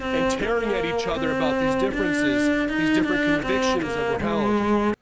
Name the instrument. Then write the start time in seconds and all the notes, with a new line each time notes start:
cello
0.00 C4
0.42 A#3
1.15 C4
1.93 D4
2.68 D#4
3.03 D4
3.42 C4
3.81 A#3
4.20 G#3